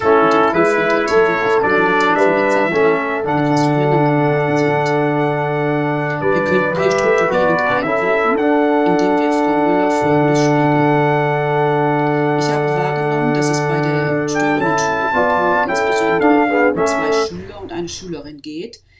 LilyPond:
<<
  \new Staff \with { instrumentName = "trumpet" } { \time 4/4 \tempo 4 = 111 a'4 b'4 cis''4 d''4 | e''2 fis''2~ | fis''2.~ fis''8 d''8~ | d''8 e''4 d''4 e''4 fis''8~ |
fis''1~ | fis''1~ | fis''2~ fis''8 g''8 a''4~ | a''4 g''4 f''4 e''4 | }
  \new Staff \with { instrumentName = "horn" } { \time 4/4 e'2 a'2 | b'4 a'2.~ | a'2.~ a'8 b'8~ | b'2~ b'8 a'4.~ |
a'1~ | a'1~ | a'1 | d''4 a'4. gis'8 a'4 | }
  \new Staff \with { instrumentName = "trombone" } { \time 4/4 cis'4 e'2 d'4~ | d'4 cis'4 d'2~ | d'1~ | d'8 g'4 fis'4 e'4 d'8~ |
d'1~ | d'1~ | d'2. e'4 | f'4 e'4 d'8 b8 cis'4 | }
  \new Staff \with { instrumentName = "tuba" } { \time 4/4 a4 gis4 a4 fis4 | g4 a4 d2~ | d2.~ d8 g8 | fis8 g8 a8 b4 cis'4 d'8~ |
d'2~ d'8 d4.~ | d1~ | d2 d'4 cis'4 | b4 cis'4 d'4 a4 | }
>>